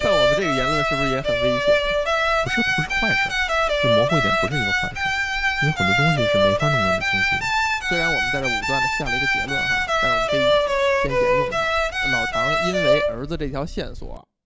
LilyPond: \new Staff \with { instrumentName = "violin" } { \time 4/4 \tempo 4 = 146 d''4 e''2 d''4~ | d''4 e''4 fis''4 g''4 | fis''8 e''8 d''4 e''4 fis''4 | g''2 f''4 d''4 |
e''4 g''4 a''4 fis''4~ | fis''8 g''8 a''4 g''4 fis''4 | e''4 d''4 cis''4 b'4 | e''4 fis''4 e''4 d''4 | }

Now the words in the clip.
但我们这个言论是不是也很危险？不是不是坏事儿啊，就是模糊一点不是一个坏事儿，因为很多东西是没法弄那么清晰的。虽然我们在这武断的下了一个结论哈，但是我们可以先沿用它。老唐因为儿子这条线索，